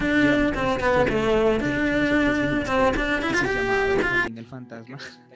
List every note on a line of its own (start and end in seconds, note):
0.00 0.53 D4
0.54 0.80 C4
0.80 1.06 B3
1.09 1.59 A3
1.59 2.66 D4
2.66 2.93 C4
2.96 3.22 D4
3.22 3.33 E4
3.33 3.45 F4
3.45 3.98 G4
4.02 4.28 F4